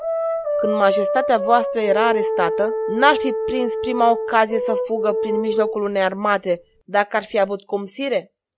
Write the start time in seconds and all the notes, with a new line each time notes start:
0.00 E5
0.44 D5
1.34 C#5
1.76 A4
4.49 B4
4.90 A4